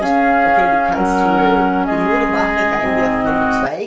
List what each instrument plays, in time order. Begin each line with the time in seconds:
0.00 bassoon C#4, clarinet C#4, oboe G#4, flute F5
0.94 bassoon F#3, oboe A#4, flute F#5
1.85 bassoon G#3, oboe G#4, flute D#5
2.80 bassoon G#2, clarinet C4
3.24 oboe F#4